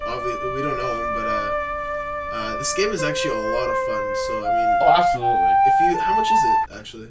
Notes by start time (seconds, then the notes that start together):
0.00 D5
2.97 C5
4.42 F5
5.20 G5
5.91 A5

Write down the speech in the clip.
Obviously, we don't know him, but uh, uh, this game is actually a lot of fun. So I mean, Oh, absolutely. if you how much is it actually?